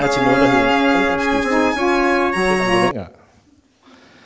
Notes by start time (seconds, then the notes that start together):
0.00 C#4 G#4 F5
1.18 G#5
1.43 C4 D#4
1.74 C#4 F4 C#5
2.32 F#3 F#4 A#5
2.63 F4